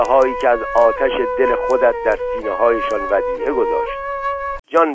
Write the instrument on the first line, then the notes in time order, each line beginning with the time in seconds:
flute
0.00 B4
0.50 C#5
0.96 B4
1.92 A#4
2.16 B4
2.42 C#5
3.13 B4
3.38 A#4
3.86 C#5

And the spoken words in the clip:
هایی که از آتش دل خودت در سینه هایشان ودیعه گذاشت. جان